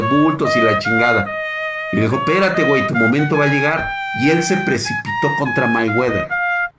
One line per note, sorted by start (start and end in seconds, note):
0.00 0.41 C#5
0.43 0.84 D#5
0.84 1.25 F5
1.25 2.09 D#5
2.10 2.52 C#5
2.53 2.93 D#5
2.93 3.14 F5
3.17 3.33 F#5
3.33 3.75 G#5
3.75 4.80 G5
4.83 5.04 G#5
5.05 5.44 A#5
5.44 5.86 G#5
5.86 6.07 F5
6.07 6.28 D#5
6.29 6.71 F5